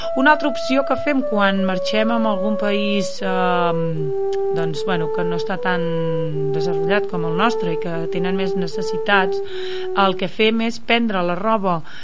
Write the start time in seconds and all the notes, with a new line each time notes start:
0.00 E5
1.20 D5
1.56 C#5
3.18 B4
3.94 G4
4.72 A4
5.53 B4
6.31 G4
7.09 A4
7.91 G4
8.70 A4
9.08 G4
9.46 F#4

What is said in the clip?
Una altra opció que fem quan marxem a algun país eh, doncs, bueno, que no està tan desenvolupat com el nostre i que tenen més necessitats el que fem és prendre la roba